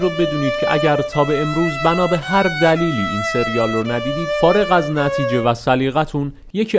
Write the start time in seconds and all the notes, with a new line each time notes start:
0.00 D5
1.12 E5
2.21 F#5
2.75 E5
3.85 D5
4.96 C#5